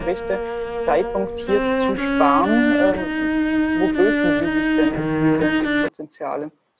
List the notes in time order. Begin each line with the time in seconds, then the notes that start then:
0.00 A#3
1.47 C4
1.96 C#4
2.44 D4
2.96 D#4
3.94 D4
4.43 D#4
4.96 D#3
5.41 D#4
5.64 D4